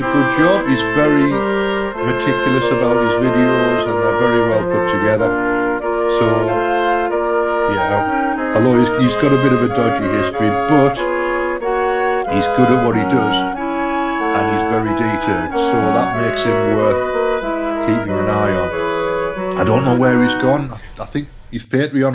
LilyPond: <<
  \new Staff \with { instrumentName = "flute" } { \time 4/4 \tempo 4 = 93 c''1 | d''4 dis''4 d''4 c''4 | ais'4 d''4 f''4 d''4 | g''4 dis''2 f''8 dis''8 |
f''4 cis''4 fis''4 f''4 | fis''4 gis''4 fis''4 gis''4 | fis''4 e''4 dis''4 e''4 | dis''4 cis''2 b'4 | }
  \new Staff \with { instrumentName = "oboe" } { \time 4/4 g'4 a'4 ais'4 c''4~ | c''8 ais'8 c''4 ais'4~ ais'16 a'8. | f'4 ais'4 c''4 ais'4~ | ais'4 gis'8 ais'8 c''4 cis''8 c''8 |
cis''4 gis'4 cis''4 b'4 | ais'4 cis''2 b'4 | cis''2 b'4. ais'8 | b'2~ b'8 ais'8 fis'4 | }
  \new Staff \with { instrumentName = "clarinet" } { \time 4/4 e'4. f'8 g'4 f'4~ | f'1 | d'4 f'2. | dis'2 gis'4. fis'8 |
gis'4 f'4 fis'4 gis'4 | cis'4 e'2~ e'8 dis'8 | cis'4 fis'2 e'4 | fis'4 gis'4 fis'8. e'16 dis'4 | }
  \new Staff \with { instrumentName = "bassoon" } { \time 4/4 c'8 b8 a4 g4 a4 | ais4 a4 ais4 f4 | ais,4 ais4 a4 ais4 | dis'8 cis'8 c'8 ais8 gis4 cis'4 |
cis4 b4 ais4 gis4 | fis4 cis'4 a4 e'4 | ais8 fis8 gis8 ais8 b8 ais8 gis4 | fis4 e4 fis4 b,4 | }
>>